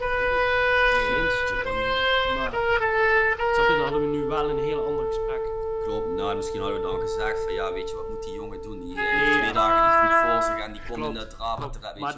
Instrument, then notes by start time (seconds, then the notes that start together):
oboe
0.00 B4
1.65 C5
2.52 A#4
2.79 A4
3.38 A#4
3.91 A4
8.95 G#4
9.54 E4